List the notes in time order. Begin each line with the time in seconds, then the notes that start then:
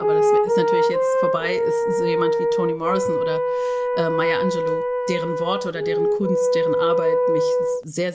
0.00 G#4
0.46 A#4
0.92 C5
1.40 A#4
2.81 B4
5.74 G#4
6.22 B4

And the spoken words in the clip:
aber das ist natürlich jetzt vorbei, ist so jemand wie Toni Morrison oder äh, Maya Angelou, deren Worte oder deren Kunst, deren Arbeit mich sehr,